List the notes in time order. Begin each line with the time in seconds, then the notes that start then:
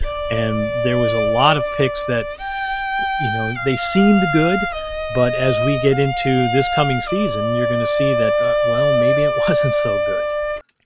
0.03 D5
2.37 G5
3.55 F5
4.72 D#5
5.90 F5
7.06 D5